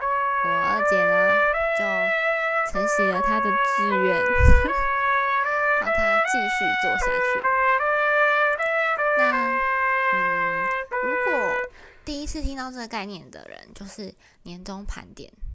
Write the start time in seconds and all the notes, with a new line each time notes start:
0.00 C#5
0.78 D5
1.53 E5
2.73 D5
3.13 C#5
3.90 B4
4.67 C#5
5.44 D5
5.85 E5
6.24 F#5
7.01 B4
7.43 C5
7.79 D5
8.58 E5
8.97 D5
9.32 C5
10.91 B4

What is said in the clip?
我二姐呢就承袭了她的志愿，帮她继续做下去。那。嗯，如果第一次听到这个概念的人，就是年终盘点